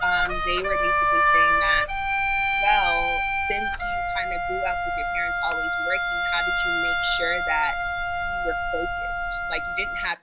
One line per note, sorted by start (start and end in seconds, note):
0.00 0.28 F5
0.28 0.60 D#5
0.63 1.87 D5
1.87 3.77 G5
3.79 10.08 F5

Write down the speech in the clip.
um, they were basically saying that, well, since you kind of grew up with your parents always working, how did you make sure that you were focused? Like you didn't have